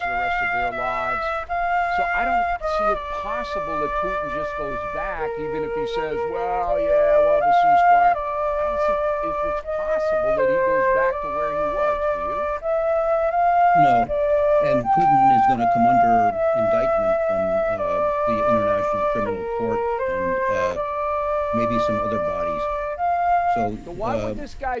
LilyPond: \new Staff \with { instrumentName = "flute" } { \time 4/4 \tempo 4 = 81 f''4 e''4 f''4. dis''8 | d''2. ais'4~ | ais'4 d''4 f''4 d''4~ | d''4 dis''4 c''4 d''4~ |
d''4 e''4 f''4 d''4 | g''4 f''4 e''2 | d''2 ais'4 c''4 | d''2. f''4 | }